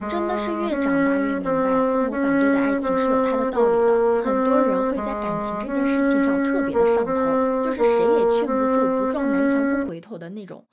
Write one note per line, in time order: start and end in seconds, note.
0.01 0.70 G#3
0.70 1.41 C#4
1.44 2.10 C4
2.10 2.81 C#4
2.82 3.52 C4
3.55 4.23 A#3
4.23 4.94 C4
4.96 5.66 G#3
5.66 6.72 C#4
6.73 7.05 A#3
7.05 7.76 C4
7.77 8.46 A#3
8.46 9.15 C4
9.15 9.85 C#4